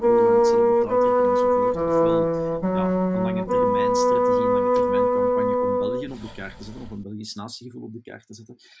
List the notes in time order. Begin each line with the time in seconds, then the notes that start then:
0.00 A#3
0.88 B3
1.74 E3
2.61 F#3
3.46 B3